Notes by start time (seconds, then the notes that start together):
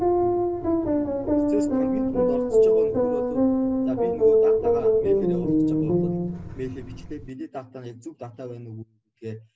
0.00 F4
0.64 E4
0.85 D4
1.05 C#4
1.27 D4
1.70 C4
2.14 B3
2.50 A3
2.94 B3
3.34 C4
3.97 A#3
4.18 A3
4.62 A#3
4.81 A3
5.04 G3
5.21 F3
5.44 D#3
5.88 F3